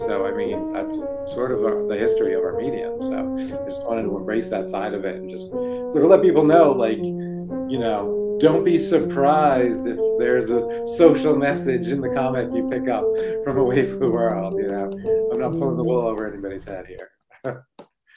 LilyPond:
\new Staff \with { instrumentName = "tuba" } { \time 4/4 \tempo 4 = 120 ais4 dis'4 cis'4 gis4 | a4 ais4 c'4 cis'4 | fis2. b4 | gis4 g4 f4 c'8 ais8 |
gis4 g4 f4 c'4 | a4 ais4 c'4 f4 | b4 c'4 a4 g4 | f4 g4 a4 e4 | }